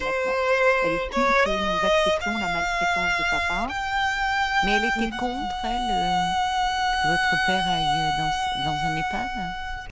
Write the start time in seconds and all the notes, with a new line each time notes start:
0.00 C5
1.12 C#5
1.45 D#5
2.21 F5
3.69 G5
5.11 F#5